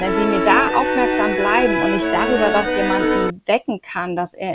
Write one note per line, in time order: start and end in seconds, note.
0.00 0.67 C#4
0.00 0.66 E4
0.00 0.68 A4
0.00 1.35 A5
0.67 1.33 D#4
0.67 1.65 F#4
0.67 2.00 B4
1.35 1.98 E4
1.35 2.01 G#5
1.65 2.31 E4
1.98 2.64 A3
1.98 2.66 C#5
1.98 3.30 F#5
2.35 2.51 D#4
2.51 2.62 C#4
2.62 3.30 B3
2.62 3.28 D#4
2.62 2.99 B4
2.99 3.30 A4